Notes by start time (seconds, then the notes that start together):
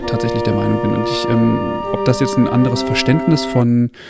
0.00 A#3 F4 D5 A#5
1.83 G3 G4
2.73 C4 E5